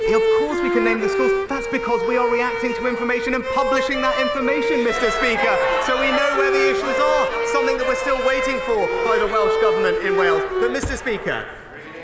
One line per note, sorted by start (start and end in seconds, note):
0.00 0.49 A4
0.49 0.98 F4
0.99 1.48 G4
1.48 3.42 A#4
3.42 3.91 C5
3.92 4.39 D5
4.39 4.87 A#4
4.87 5.36 E5
5.36 5.85 C5
5.85 6.34 D5
6.34 6.83 G4
6.84 7.29 C5
7.29 7.78 A#4
7.79 8.76 C5
8.77 9.26 A#4
9.28 10.02 A4
10.03 10.50 G4
10.50 10.74 F#4